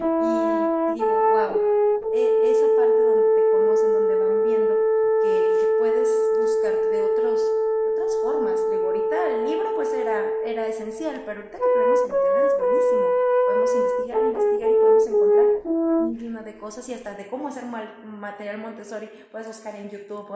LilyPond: \new Staff \with { instrumentName = "horn" } { \time 4/4 \tempo 4 = 119 e'2 a'4 gis'4 | a'1~ | a'1~ | a'1~ |
a'1~ | a'2. b'4 | cis''4 b'2. | a'8 gis'8 a'4 gis'4 e'4 | }